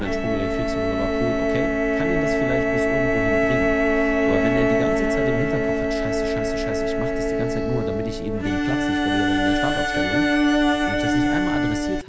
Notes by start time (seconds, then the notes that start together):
0.00 A3 C#4 A4 E5
8.40 D4 F#5